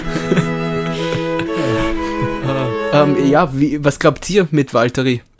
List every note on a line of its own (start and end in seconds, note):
0.00 1.44 E3
0.00 0.98 B3
0.00 1.45 G#4
0.00 0.97 E5
0.97 2.90 E4
0.97 1.45 B4
1.45 1.94 A3
1.45 1.93 A4
1.45 1.94 C#5
1.94 2.42 G#3
1.94 2.42 B4
1.94 2.43 B4
2.42 2.68 A3
2.42 3.38 A4
2.42 3.39 C#5
2.70 2.91 G#3
2.91 3.15 F#3
2.91 3.40 F#4
3.18 3.42 E3